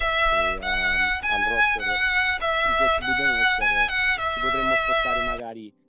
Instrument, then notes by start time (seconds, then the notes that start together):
violin
0.00 E5
0.62 F#5
1.22 G#5
1.79 F#5
2.41 E5
3.01 F#5
3.60 G#5
3.88 F#5
4.18 E5